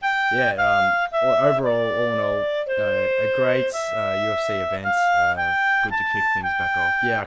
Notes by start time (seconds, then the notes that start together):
0.01 G5
0.56 F5
1.11 E5
1.62 D5
2.66 C5
3.72 E5
4.83 F5
5.36 G5
5.90 A5
6.42 G5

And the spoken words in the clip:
yeah, um, overall, all in all, uh, a great uh, UFC event. Uh, Good to kick things back off. yeah, I